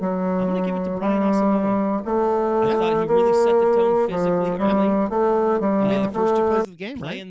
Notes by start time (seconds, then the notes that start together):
0.00 F#3
1.00 G3
2.05 A3
3.07 A#3
4.10 F3
4.58 G3
5.09 A3
5.60 G3
6.13 A3